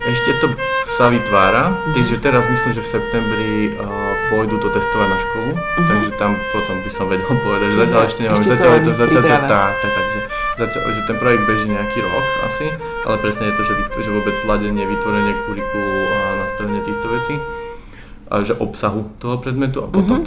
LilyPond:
\new Staff \with { instrumentName = "oboe" } { \time 4/4 \tempo 4 = 108 ais'4 c''8 ais'8 c''4 ais'4 | a'4 ais'2 a'4 | ais'2 d''4 c''4~ | c''8 ais'2~ ais'8 a'4 |
d''4 c''4. d''8 e''4 | d''4 c''2 ais'8 c''8 | d''4 c''4. ais'4. | c''2 ais'2 | }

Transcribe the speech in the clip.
Ešte to sa vytvára, uh-huh. takže teraz myslím, že v septembri uh, pôjdu to testovať na školu, uh-huh. takže tam potom by som vedel povedať, že zatiaľ ešte nemám. Ešte zatiaľ, to, zatiaľ, zatiaľ, tak, tak, tak, že, zatiaľ, že ten projekt beží nejaký rok asi, ale presne je to, že, že vôbec zladenie, vytvorenie kurikulu a nastavenie týchto vecí že obsahu toho predmetu a potom uh-huh.